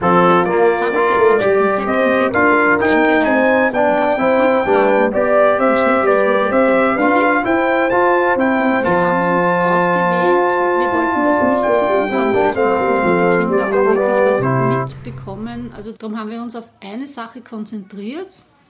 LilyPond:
<<
  \new Staff \with { instrumentName = "trumpet" } { \time 4/4 \tempo 4 = 129 a'4 d''2. | dis''4 f''4 g''4 gis''4 | g''2. d''4 | e''4 d''4 e''4 f''4 |
g''4 a''4 g''4 a''4~ | a''1~ | a''4 g''2 f''4~ | f''4 d''8 c''8 d''4 c''4 | }
  \new Staff \with { instrumentName = "horn" } { \time 4/4 f'2 ais'4 d''4 | c''4 ais'2 c''4 | d''4 c''4 b'4 d''4 | c''4 b'4 c''4 b'4 |
c''1~ | c''1 | d''2 g'4 c''8 ais'8 | a'4 g'2. | }
  \new Staff \with { instrumentName = "trombone" } { \time 4/4 c'4 ais4 f'4 g'4~ | g'4 f'4 dis'2 | d'4 e'4 d'4 g'4~ | g'2. f'4 |
e'4 f'4 e'4 f'4~ | f'1~ | f'2 e'8 d'8 c'4~ | c'4. b16 a16 b4 e'4 | }
  \new Staff \with { instrumentName = "tuba" } { \time 4/4 f4 ais4. a8 g4 | c'4 d'4 dis'4 c'4 | b4 c'4 g4 b4 | c'4 g4 c'4 d'4 |
e'4 f'4 c'4 f4~ | f2 f'4. e'8 | d'8 c'8 ais8 g8 c'8 ais8 a8 g8 | f4 g2 c4 | }
>>